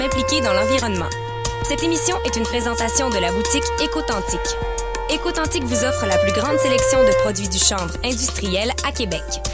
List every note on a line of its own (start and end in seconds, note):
0.00 0.81 C5
0.83 5.69 A#4
5.70 6.48 D5
6.48 7.29 C5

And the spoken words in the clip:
impliqués dans l'environnement. Cette émission est une présentation de la boutique Écotantique. Écotantique vous offre la plus grande sélection de produits du chanvre industriel à Québec.